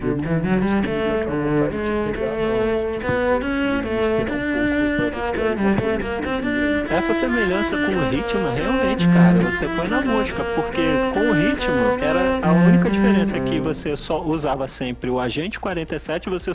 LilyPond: \new Staff \with { instrumentName = "cello" } { \time 4/4 \tempo 4 = 140 d8 e8 fis8 g8 a4 d4 | gis4 a2 b4 | cis'4 a4 d'2 | ais8 a8 g8 a8 ais8 c'8 d'4 |
e'4 f'8 e'8 d'8 c'8 ais4 | c'4 f4 f'8 e'8 d'8 c'8 | ais4 c'4 d'4 b4 | c'4 f4 g4 c4 | }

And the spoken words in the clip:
Eu não, não me deu aquela vontade de pegar, não, assim, de primeiro. Eu ia esperar um pouco para ver se daria uma promoçãozinha aí. Essa semelhança com o Hitman, realmente, cara, você foi na mosca, porque com o Hitman era a única diferença é que você só usava sempre o agente 47 e você